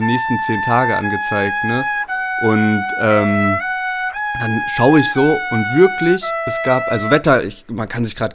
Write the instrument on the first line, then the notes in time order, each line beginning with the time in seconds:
trumpet
0.00 A5
1.02 G#5
2.07 F#5
3.09 E5
3.60 F#5
4.12 G#5
5.15 F#5
6.21 E5